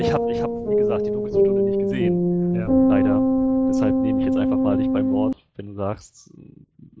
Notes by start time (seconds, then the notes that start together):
0.00 A#3
0.65 G#3
1.32 G3
1.99 F3
2.67 C4